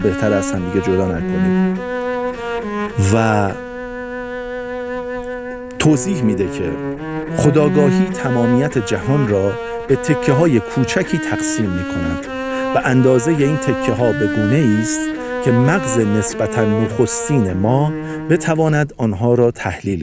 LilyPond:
\new Staff \with { instrumentName = "cello" } { \time 4/4 \tempo 4 = 103 cis'4 ais4 fis4 b4 | ais8 gis8 ais4 b2~ | b2 b,4 cis4 | dis8 e8 fis4 b4 ais8 gis8 |
ais4 b4 ais4 dis'4 | cis'4 c'4 ais4 c'4 | d'4 dis'4 b4 c'8 ais8 | a4 ais4 dis2 | }